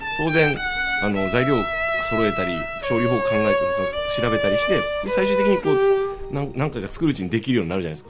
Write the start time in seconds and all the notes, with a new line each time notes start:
0.00 A5
0.27 G5
0.56 F#5
1.14 E5
2.82 C#5
3.93 D5
5.06 B4
5.63 G4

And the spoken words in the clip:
当然あの材料を揃えたり調理法を考えてその調べたりしてで最終的にこう何何回か作るうちにできるようになるじゃないですか。